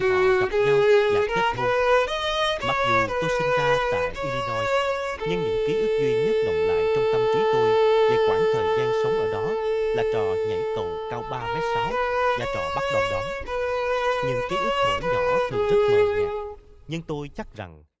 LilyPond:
\new Staff \with { instrumentName = "violin" } { \time 4/4 \tempo 4 = 116 fis'4 gis'4. ais'8 b'4 | dis''4 cis''4 b'2 | cis''2 a'2~ | a'1~ |
a'1~ | a'2 ais'4 b'4 | cis''2 b'2 | cis''4 b'4 gis'2 | }